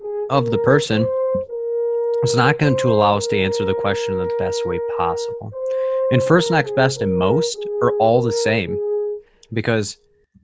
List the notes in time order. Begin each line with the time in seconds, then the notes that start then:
0.00 G#4
0.29 A#4
0.88 C5
1.48 A#4
2.61 C5
3.14 A#4
5.51 C5
6.35 A#4
6.63 G#4
6.95 A#4
7.54 G#4
8.10 A#4
8.64 G#4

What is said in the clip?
of the person, it's not going to allow us to answer the question in the best way possible. And first, next, best, and most are all the same because